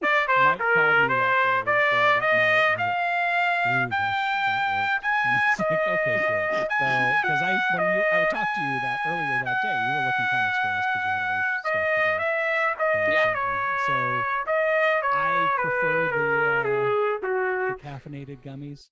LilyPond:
\new Staff \with { instrumentName = "trumpet" } { \time 4/4 \tempo 4 = 108 d''8 c''8 ais'4 c''4 d''4 | dis''4 f''2 g''4~ | g''4 gis''4 dis''2 | gis''4 fis''4 dis''4 gis''4~ |
gis''4 fis''2.~ | fis''4 dis''4 e''4 dis''4 | cis''2 dis''4 cis''4 | b'4 ais'4 gis'4 fis'4 | }